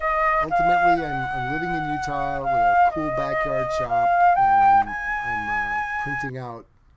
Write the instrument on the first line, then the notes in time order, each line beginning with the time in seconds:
flute
0.00 D#5
0.50 F5
0.95 F#5
2.43 F5
2.90 D#5
3.88 F5
4.35 G5
4.85 G#5